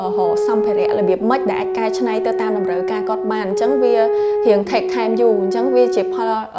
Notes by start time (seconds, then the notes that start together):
0.00 G#4
1.18 F#4
3.47 G#4
4.65 F#4